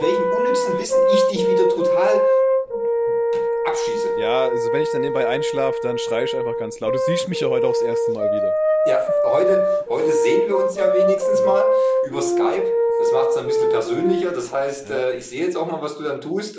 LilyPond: \new Staff \with { instrumentName = "horn" } { \time 4/4 \tempo 4 = 134 b'2 c''4 ais'4 | c''2 ais'2~ | ais'1~ | ais'2.~ ais'16 c''8.~ |
c''16 ais'2 dis''4.~ dis''16~ | dis''16 d''4.~ d''16 ais'4. c''8 | d''4 c''2 f'4 | ais'2 a'4 f'4 | }